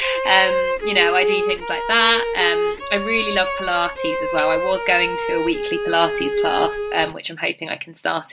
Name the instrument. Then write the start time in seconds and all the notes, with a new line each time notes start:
violin
0.00 C5
0.79 G#4
1.59 A#4
2.37 G#4
2.78 C#5
3.95 C5
4.73 A#4
5.52 G#4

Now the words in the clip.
Um, you know, I do things like that. Um, I really love Pilates as well. I was going to a weekly Pilates class, um, which I'm hoping I can start